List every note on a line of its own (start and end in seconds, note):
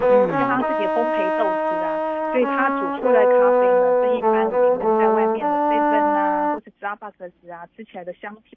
0.00 0.28 B3
0.29 0.59 C#4
0.61 2.41 D#4
2.41 3.01 C#4
3.03 4.20 B3
4.20 4.50 A3
4.50 4.80 B3
4.81 5.40 A3
5.40 6.58 D4